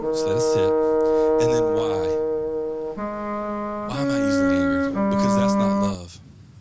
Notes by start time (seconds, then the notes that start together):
0.00 D#3
2.96 G#3
3.92 C#4
4.94 G3